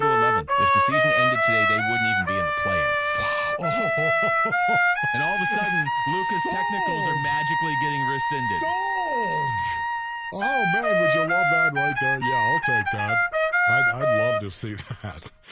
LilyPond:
\new Staff \with { instrumentName = "trumpet" } { \time 4/4 \tempo 4 = 133 a'4 cis''4 dis''4 e''4 | fis''4 d''2. | e''2 f''4 gis''4~ | gis''4 ais''2.~ |
ais''1~ | ais''2. g''4 | dis''4 f''4 g''8 gis''8 ais''4 | gis''8 g''16 gis''16 f''8 dis''8 f''4 dis''4 | }